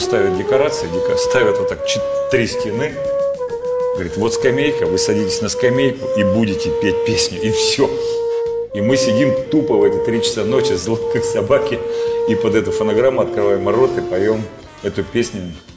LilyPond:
\new Staff \with { instrumentName = "horn" } { \time 4/4 \tempo 4 = 133 fis'4 gis'8 ais'8 b'2 | cis''4. b'8 ais'8 cis''4 b'16 ais'16 | b'4 ais'2.~ | ais'16 b'4 c''4 ais'4.~ ais'16~ |
ais'16 a'4 ais'2 c''8.~ | c''4 ais'2 a'4 | ais'4. a'8 ais'2 | a'4 f'2. | }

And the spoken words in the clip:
ставят декорации, ставят вот так три стены. Говорит, вот скамейка, вы садитесь на скамейку и будете петь песню, и все. И мы сидим тупо в эти три часа ночи, зло как собаки, и под эту фонограмму открываем рот и поем эту песню